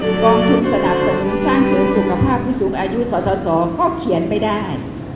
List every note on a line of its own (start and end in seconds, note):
0.00 0.62 F#3
0.00 0.61 A3
0.00 0.63 A4
0.00 0.62 D5
0.61 1.24 D3
0.61 2.47 D4
0.61 1.23 F#4
0.61 1.24 C5
1.23 2.49 G3
1.23 2.47 G4
1.23 2.48 B4